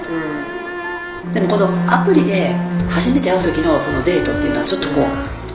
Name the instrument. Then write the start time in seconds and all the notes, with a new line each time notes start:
cello
0.00 F4
1.23 F3
3.42 F4
4.06 D4
4.66 C#4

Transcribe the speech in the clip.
うん。でもこのアプリで初めて会う時のそのデートっていうのはちょっとこう